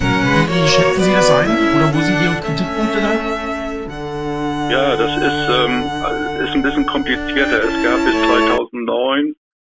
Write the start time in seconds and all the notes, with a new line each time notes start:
0.00 F#3 C#4 A#4 F#5
0.24 G#3 B4
0.47 A#3 F#4 C#5
0.95 B3 B4 D5
1.43 C#4 E4 A4 E5
1.92 D4 F#5
2.42 A3 C#4 E5
3.86 D3 D4 F#5
7.12 D4
7.35 G5
7.62 C#4 E4 A5
8.11 A3 C#5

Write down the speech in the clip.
wie schätzen Sie das ein? Oder wo sind Ihre Kritikpunkte da? Ja, das ist, ähm, ist ein bisschen komplizierter. Es gab bis 2009